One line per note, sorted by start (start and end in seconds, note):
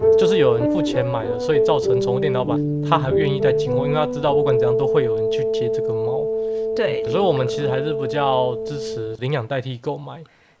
0.00 0.59 A3
0.59 0.90 D4
0.92 1.22 C#4
1.24 1.51 B3
1.51 1.82 A3
1.83 2.44 G3
2.44 3.05 D3
3.09 3.39 G3
3.39 3.66 A3
3.66 4.27 B3
4.28 9.15 A3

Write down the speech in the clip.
就是有人付钱买了，所以造成宠物店老板他还愿意再进货，因为他知道不管怎样都会有人去接这个猫。对，所以我们其实还是比较支持领养代替购买。